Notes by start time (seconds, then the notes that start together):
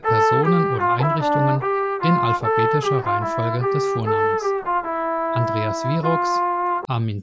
0.04 A4
0.43 G4
0.79 F4
1.01 E4
1.20 D4
1.61 G4
2.00 F4
2.43 A4
2.82 G4
3.05 F4
3.21 E4
3.61 G4
4.05 A4
4.42 G4
4.65 F4
4.84 E4
6.02 F4